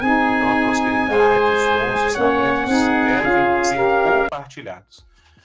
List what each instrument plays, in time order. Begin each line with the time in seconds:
0.00 tuba C4, saxophone D#4, oboe G#4, trumpet G#5
1.08 tuba G#3, saxophone G#4, oboe C5
2.12 tuba A#3, saxophone C#4, oboe C#5, trumpet F#5
2.66 tuba C4, saxophone D#4, oboe G#4
3.22 tuba C#4, saxophone F4, trumpet F5
3.73 saxophone G4, oboe A#4